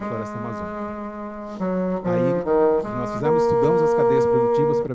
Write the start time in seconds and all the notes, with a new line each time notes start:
0.00 G#3
1.59 F#3
2.03 F3
2.44 D#3
2.82 G#3
3.22 A#3